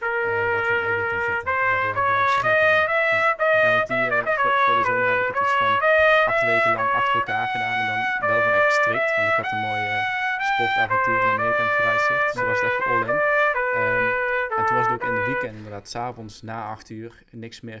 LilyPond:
\new Staff \with { instrumentName = "trumpet" } { \time 4/4 \tempo 4 = 124 ais'2. c''4 | cis''4 dis''4 e''4 dis''4 | e''8 d''16 dis''16 cis''4 b'4 cis''4 | dis''4 e''4 cis''4 fis''4~ |
fis''4 d''4. e''4 fis''8~ | fis''4. g''4 c''4 d''8~ | d''4. b'4 c''8 d''4 | b'2 a'4 b'4 | }